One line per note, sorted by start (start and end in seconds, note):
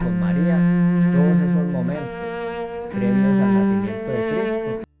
0.00 1.93 F3
1.94 2.90 A#3
2.93 3.86 G3
3.86 4.83 A3